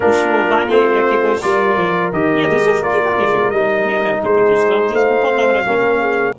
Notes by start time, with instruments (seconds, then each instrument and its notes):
0.00 tuba A#3, trombone D4, horn F4, trumpet A#4
0.69 tuba A3, trombone C4, trumpet C5
1.41 tuba G3, trombone F4, horn A#4, trumpet D5
1.77 tuba F3
2.12 tuba D#3, trombone G4, trumpet D#5
2.46 tuba G#3
2.80 tuba A#3, trombone F4, trumpet D5
3.19 tuba G#3
3.50 tuba G3, trombone D#4, trumpet D#5
4.22 tuba G#3, horn G#4, trumpet C5
4.91 tuba A3, horn C5, trumpet F5
5.29 trombone C4
5.64 tuba A#3, trombone C#4, horn A#4
6.00 horn G#4